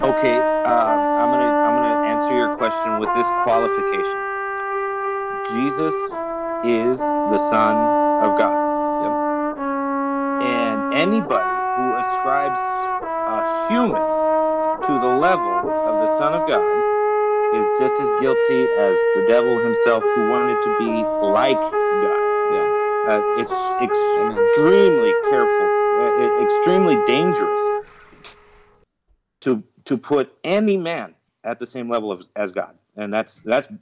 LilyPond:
\new Staff \with { instrumentName = "trombone" } { \time 4/4 \tempo 4 = 69 dis'4 d'2 e'8 f'8 | g'2. e'4 | d'2. cis'4~ | cis'4 fis'2 e'4 |
dis'4 fis'8 f'8 dis'4 gis'4~ | gis'4 ais'2 gis'4 | dis'4 gis'2 fis'8 gis'8 | ais'4 gis'2. | }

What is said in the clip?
Okay, um, I'm gonna I'm gonna answer your question with this qualification. Jesus is the Son of God. Yep. And anybody who ascribes a human to the level of the Son of God is just as guilty as the devil himself who wanted to be like God. Yeah. Uh, it's ex- Amen. extremely careful, uh, extremely dangerous to to put any man at the same level of, as God, and that's that's